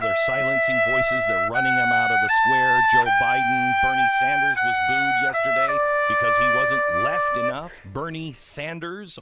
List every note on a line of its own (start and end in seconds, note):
0.00 1.52 E5
1.53 2.29 F#5
2.29 3.04 A5
3.05 4.56 G5
4.56 5.32 F#5
5.33 5.68 E5
5.68 7.57 D5